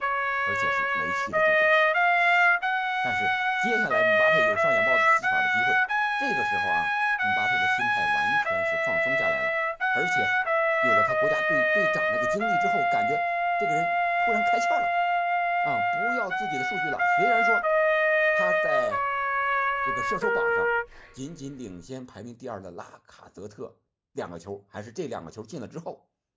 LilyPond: \new Staff \with { instrumentName = "trumpet" } { \time 4/4 \tempo 4 = 92 cis''2 dis''4 f''4 | fis''2 dis''4 e''4 | fis''4 gis''2 fis''4 | gis''4 e''2 fis''4 |
e''4 dis''2 f''4~ | f''1~ | f''4 fis''4 f''4 dis''4~ | dis''4 cis''2 ais'4 | }